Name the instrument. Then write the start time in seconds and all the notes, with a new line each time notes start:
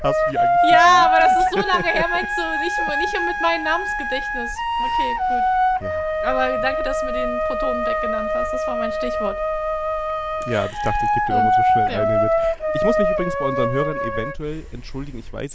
flute
0.00 D#5
0.35 F5
0.88 F#5
1.54 G#5
4.56 A#5
5.17 F#5
5.81 D#5
10.72 G#5
11.27 F#5
11.94 E5
12.59 D#5
13.17 C#5